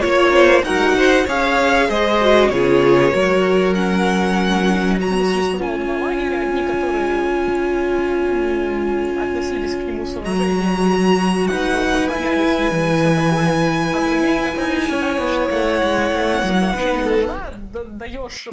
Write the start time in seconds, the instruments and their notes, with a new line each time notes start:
0.00 cello A#3, viola F4, violin C#5
0.34 violin C5
0.62 cello D#4, viola F#4, violin A#4 F#5
0.96 violin C5
1.25 cello C#4, viola G#4, violin C#5 F5
1.88 cello G#3, violin C5 D#5
2.21 viola F#4
2.49 cello C#3, viola F4, violin G#4 C#5
3.11 cello F#3, viola F#4, violin A#4
3.74 viola C#4, violin F#5
4.98 viola F#4, violin C#5 A#5
5.58 cello C#4, viola F4, violin G#5
10.22 cello F#3, viola F#4, violin A#5
11.47 cello D#4, violin B4 F#5
12.07 viola E4, cello E4, violin G#5
12.70 cello E3
13.92 cello E4
14.57 cello D#4
14.88 cello C#4, violin C#5
15.17 cello B3
15.51 cello A3, violin F#5
15.83 cello G#3
16.11 cello A3
16.42 cello F#3
16.72 cello B3, viola D#4, violin B4
17.04 violin A4